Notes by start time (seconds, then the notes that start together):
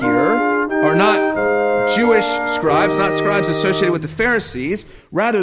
0.00 D4 F4 A#4 F5
0.35 G#4
0.67 D#4 G4 G5
1.34 G#3 C5 F5
2.00 A#3 D4 A#4
2.64 D#3 G4 D#5